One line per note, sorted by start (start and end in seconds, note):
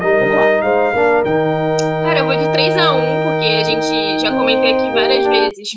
0.00 0.62 G3
0.00 0.95 D#4
0.00 0.61 A#4
0.00 0.61 D#5
0.61 0.93 G#3
0.61 0.92 C5
0.61 1.22 F5
0.92 1.24 A#3
0.92 1.25 D4
0.92 4.29 A#4
1.24 3.68 D#3
1.24 5.23 D#4
1.24 5.51 G5
3.68 4.29 D#4
4.29 4.90 C4
4.29 4.91 C5
4.90 5.51 A#3
4.90 5.51 G4
5.23 5.51 D4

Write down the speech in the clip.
vamos lá. Cara, eu vou de 3 a 1 porque a gente já comentei aqui várias vezes.